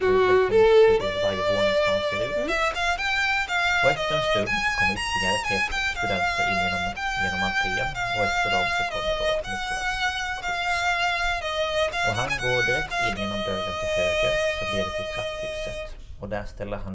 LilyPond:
\new Staff \with { instrumentName = "violin" } { \time 4/4 \tempo 4 = 121 fis'4 a'4 d''2~ | d''4 e''8 f''8 g''4 f''4 | dis''4 gis''4 ais''4 gis''8 g''8 | f''2 g''2 |
f''2 dis''4 fis''4~ | fis''4 f''2 dis''4 | f''8 fis''16 gis''16 fis''4 f''8 dis''4.~ | dis''1 | }